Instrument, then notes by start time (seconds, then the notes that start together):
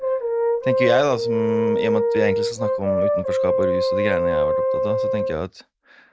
horn
0.00 C5
0.20 A#4
0.61 C5
1.08 A#4
2.58 C5
2.82 D5
3.23 C5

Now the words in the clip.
tenker jeg da, som, I og med at vi egentlig skal snakke om utenforskap og rus og de greiene jeg har vært opptatt av, så tenker jeg at